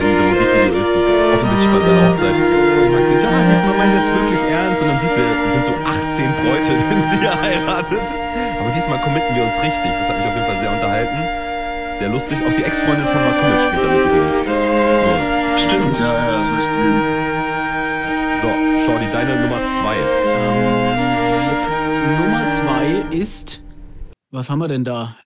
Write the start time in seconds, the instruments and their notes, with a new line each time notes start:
0.00 cello A#3, viola D4, violin F4 A#4
0.33 viola D#4, violin C5
0.70 viola F4, violin A#4 D5
1.08 cello A3
1.43 cello G3, viola G4, violin D#5
1.82 cello F3
2.15 cello D#3, viola F4, violin F5
2.54 cello D3
2.87 cello D#3, violin G5
3.26 cello F3, viola D#4
3.44 viola D4
3.62 cello G3, viola D#4
3.97 cello G#3
4.32 cello A#3, violin F5
5.08 viola D4
5.76 cello D#3, viola D#4, violin G5
7.95 cello A#3, viola D4, violin F5
12.27 viola D#4, cello D#4, violin G5
12.63 cello D4
13.00 cello C4, viola D4, violin D5
13.36 cello B3
13.74 cello C4, viola D#4, violin G4
14.09 cello A#3
14.45 cello G#3, violin C5 F5
15.17 cello A#3, viola D4, violin A#4
15.91 cello D#3, viola D#4, violin G5
18.08 cello D#4
19.16 cello D4
19.51 cello C4, violin C5
19.88 cello A#3
20.22 cello G#3, violin F5
20.95 cello A#3, viola D4, violin A#4
21.67 cello D#3, viola D#4, violin G5
22.40 viola D4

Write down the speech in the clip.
in diesem Musikvideo ist, offensichtlich bei seiner Hochzeit. Und sie meint so, ja, diesmal meint er es wirklich ernst. Und dann sieht sie, es sind so 18 Bräute, die sie heiratet. Aber diesmal committen wir uns richtig. Das hat mich auf jeden Fall sehr unterhalten. Sehr lustig. Auch die Ex-Freundin von Mats Hummels spielt damit übrigens. Nur. Stimmt, ja, ja, das habe ich gelesen. So, Shorty, deine Nummer zwei. Ähm, yep. Nummer zwei ist was haben wir denn da?